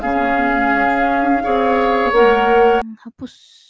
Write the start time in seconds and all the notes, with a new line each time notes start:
0.00 C#3 C#4 G#4 F5
0.72 C#4
1.42 C4 G#4 C#5
2.12 A#3 A#4 F#5